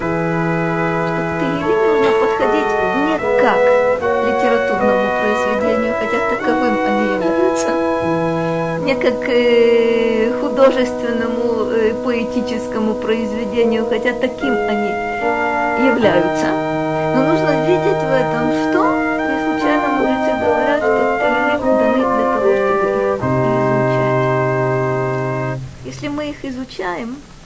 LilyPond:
<<
  \new Staff \with { instrumentName = "trumpet" } { \time 4/4 \tempo 4 = 75 b'2 cis''4 dis''4 | e''4 fis''4 dis''4 e''4 | fis''4 gis''2 fis''4~ | fis''1~ |
fis''2 f''2 | g''2.~ g''8 f''8 | g''2 f''4 dis''8 d''8~ | d''4 c''2. | }
  \new Staff \with { instrumentName = "horn" } { \time 4/4 gis'2 a'2 | b'4 cis''4 b'4. ais'8 | b'1~ | b'1~ |
b'2. ais'4~ | ais'1~ | ais'4 dis''4. d''8 c''4~ | c''8 b'8 g'2. | }
  \new Staff \with { instrumentName = "trombone" } { \time 4/4 e'2. fis'4 | b4 fis'2 e'4 | fis'4 e'2 dis'4~ | dis'1~ |
dis'2. d'4 | dis'1~ | dis'8 f'8 dis'8 d'8 c'8 d'8 dis'8 f'8 | g'4 dis'2. | }
  \new Staff \with { instrumentName = "tuba" } { \time 4/4 e2 a4 gis8 fis8 | gis4 ais4 b4 cis'4 | dis'4 e'4 e4 b4~ | b1~ |
b4 ais4 gis4 ais4 | dis2. dis'4~ | dis'8 d'8 c'8 ais8 a8 b8 c'4 | g4 c2. | }
>>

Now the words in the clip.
что к Тегелим нужно подходить не как литературному произведению, хотя таковым они являются, не как э, художественному э, поэтическому произведению, хотя таким они являются, но нужно видеть в этом что? Не случайно мудрецы говорят, что Таилим даны для того, чтобы их изучать. Если мы их изучаем,